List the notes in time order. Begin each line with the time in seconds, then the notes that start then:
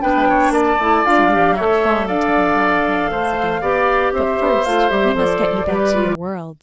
0.00 B3 D4 B4 G5
0.28 C#5
0.50 A#3 D5 A5
0.78 A3 E4
1.04 D4 F4 F5
1.32 G4
1.55 A3 A4 C#5 E5
2.07 D4 D5 F5
3.10 A3 C5
3.61 B3 G4 D5
4.12 C4 C5 E5
4.40 B3
4.65 A3 F4 F5
4.89 G3 G4 E5
5.14 F3 A4 D5
5.67 G3 G4 B4
5.93 F4